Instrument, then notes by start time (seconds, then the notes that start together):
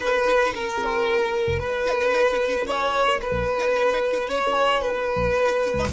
violin
0.00 B4
0.54 A#4
1.59 B4
2.66 C#5
3.21 B4
4.28 C#5
4.81 B4